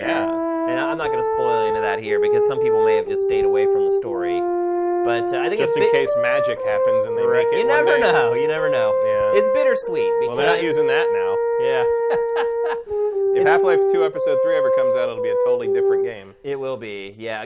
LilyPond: \new Staff \with { instrumentName = "horn" } { \time 4/4 \tempo 4 = 119 e'2 a'2 | gis'4 a'4 g'2 | f'2. ais'4 | d''4 c''4 ais'2~ |
ais'4 c''2~ c''8 ais'8~ | ais'8 a'8 ais'2.~ | ais'4. gis'8 g'2 | c''2 b'4 g'4 | }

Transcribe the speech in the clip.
yeah. And I'm not going to spoil any of that here because some people may have just stayed away from the story. But uh, I think Just in bit- case magic happens and they Right. make it. You never day. know. You never know. Yeah. It's bittersweet because Well, they're not using that now. yeah. If Half Life Two Episode Three ever comes out, it'll be a totally different game. It will be, yeah.